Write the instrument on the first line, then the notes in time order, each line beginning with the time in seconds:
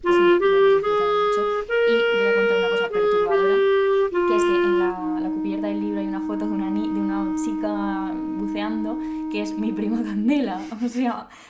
clarinet
0.03 F4
0.40 G4
0.81 G#4
1.68 A#4
2.90 G#4
3.28 G4
4.11 F4
4.93 D#4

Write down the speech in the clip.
porque lo hemos disfrutado mucho. Y voy a contar una cosa perturbadora, que es que en la, la cubierta del libro hay una foto de una, ni- de una chica buceando, que es mi prima Candela, o sea...